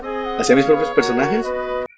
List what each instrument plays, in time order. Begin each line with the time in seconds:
0.00 bassoon C4, clarinet G#4, oboe D#5, flute G#5
0.23 flute F#5
0.47 bassoon C#4, oboe C#5, flute F5
0.71 bassoon B3
0.95 bassoon A#3, clarinet F#4, flute F#5
1.42 bassoon B3, oboe B4, flute D#5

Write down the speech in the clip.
Hacía mis propios personajes.